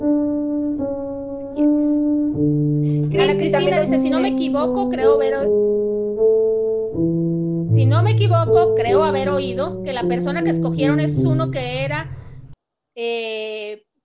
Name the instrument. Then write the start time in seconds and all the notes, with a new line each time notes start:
tuba
0.00 D4
0.78 C#4
1.55 D4
2.34 D3
3.12 G3
3.86 C4
4.59 B3
4.99 A3
5.39 G#3
6.16 A3
6.94 E3
7.68 A2
8.46 A3
8.87 G3
9.23 F#3
10.00 F3
10.37 E3
10.76 D3
11.15 C3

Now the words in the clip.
Si quieres. Ana Cristina dice, si no me equivoco, creo ver si no me equivoco, creo haber oído que la persona que escogieron es uno que era eh,